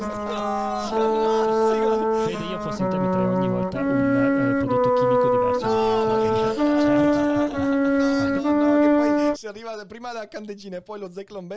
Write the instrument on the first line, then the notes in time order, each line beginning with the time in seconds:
bassoon
0.00 G#3
0.89 A3
2.32 G#3
2.78 F#3
3.73 C#4
4.66 B3
5.60 A3
6.56 D4
7.51 C#4
8.42 D4